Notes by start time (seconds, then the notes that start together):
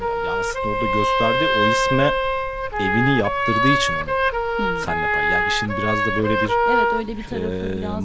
0.00 A#4
0.54 C5
2.71 G#4
3.23 C#5
4.06 C5
4.32 A#4
4.87 G#4
5.68 C#5
6.22 C5
6.48 A#4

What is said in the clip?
ya aslında orada gösterdi o isme evini yaptırdığı için onu senle pay. Ya işin biraz da böyle bir Evet öyle bir tarafı e, biraz var.